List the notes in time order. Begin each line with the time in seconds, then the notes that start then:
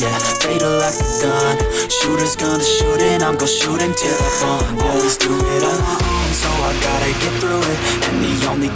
0.00 C#5
0.44 D5
0.94 A4
1.89 B4
2.35 A4
3.74 B4
4.74 A4
4.93 G4
5.19 F#4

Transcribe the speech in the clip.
yeah, fatal like a gun, shooters gonna shoot and I'm gonna shoot until I fall, yeah. always do it on my own, so I gotta get through it, and the only